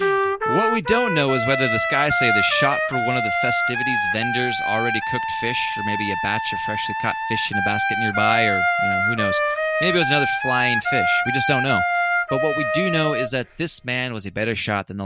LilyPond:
\new Staff \with { instrumentName = "trumpet" } { \time 4/4 \tempo 4 = 144 g'4 a'4 b'4 e''4~ | e''4 f''4 d''8 dis''8 f''4~ | f''4 gis''4 g''2 | a''1~ |
a''2 g''4. f''8~ | f''2 d''4 dis''4 | g''4 gis''4 f''4 g''4 | f''4. dis''2~ dis''8 | }